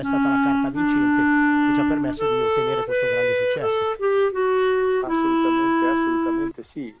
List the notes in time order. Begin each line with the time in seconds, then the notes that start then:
0.00 C#4
0.72 D4
2.17 A4
2.87 B4
3.60 A4
3.99 G4
4.32 F#4
5.06 E4